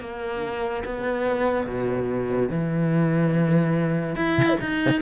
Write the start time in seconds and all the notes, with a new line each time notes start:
0.00 A#3
0.84 B3
1.66 B2
2.48 E3
4.15 E4
4.60 D#4